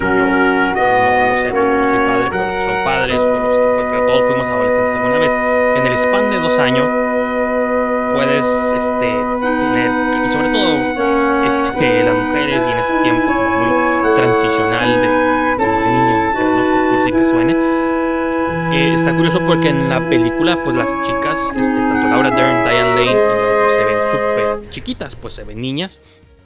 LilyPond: <<
  \new Staff \with { instrumentName = "trumpet" } { \time 4/4 \tempo 4 = 78 ais'4 dis''4 cis''4 fis''4 | dis''1~ | dis''1~ | dis''16 fis''2.~ fis''8.~ |
fis''16 gis''2 fis''4 gis''8.~ | gis''16 a''2 gis''4.~ gis''16~ | gis''1~ | gis''8 fis''8 e''4 dis''2 | }
  \new Staff \with { instrumentName = "flute" } { \time 4/4 fis'2. ais'4 | b'1~ | b'1~ | b'2~ b'16 cis''4 b'8.~ |
b'4~ b'16 cis''2 b'8.~ | b'16 a'4 b'2~ b'8.~ | b'2. cis''4 | gis'4. ais'8 c''2 | }
  \new Staff \with { instrumentName = "clarinet" } { \time 4/4 cis'4 b4 cis'4 fis'4~ | fis'1~ | fis'1~ | fis'16 dis'2 cis'4 dis'8.~ |
dis'16 e'2. dis'8.~ | dis'16 e'4 fis'4 e'4.~ e'16~ | e'1 | dis'4 e'8 fis'8 gis'2 | }
  \new Staff \with { instrumentName = "tuba" } { \time 4/4 fis4 b4 ais4 fis4 | b1~ | b1~ | b2~ b16 ais4 b8.~ |
b16 e'8 dis'8 cis'8 b8 a4 b8.~ | b16 cis'4 dis'4 e'4.~ e'16 | e2 e'4 cis'4 | c'4 cis'4 gis2 | }
>>